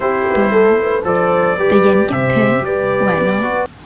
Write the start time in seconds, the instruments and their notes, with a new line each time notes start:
0.00 tuba C4, trombone E4, horn G4, trumpet C5
0.30 tuba B3
0.51 tuba A3, horn A4
0.81 horn B4
1.04 tuba F3, trombone A4, horn C5, trumpet D5
1.56 tuba G3, trombone G4, horn B4
2.11 tuba C3, horn C5, trumpet E5
2.60 tuba G3, horn B4, trumpet D5
3.14 tuba B3
3.42 trombone F#4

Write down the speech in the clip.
Tôi nói. Tớ dám chắc thế quả nói.